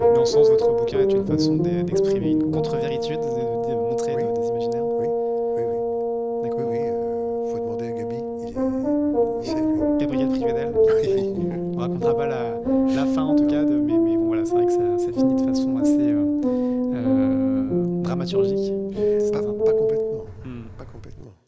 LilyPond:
\new Staff \with { instrumentName = "tuba" } { \time 4/4 \tempo 4 = 95 ais8 a8 ais8 g8 dis8 f8 g8 dis8 | ais1~ | ais1~ | ais4. c'8 d'8 ais8 dis'8 d'8 |
c'8 ais8 a8 g8 f4 ais4 | c'4 d'4 e'4 f'4 | c'4 d'4 b4 c'4 | f4 g4 gis4 a4 | }